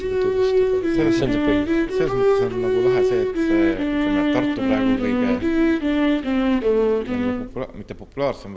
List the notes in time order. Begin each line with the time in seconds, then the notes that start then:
0.00 F#4
0.82 E4
1.27 D4
1.66 E4
1.89 F#4
2.07 G4
2.51 F#4
3.34 E4
3.77 D4
4.57 C4
4.98 B3
5.41 E4
5.80 D4
6.23 C4
6.62 A3
7.06 B3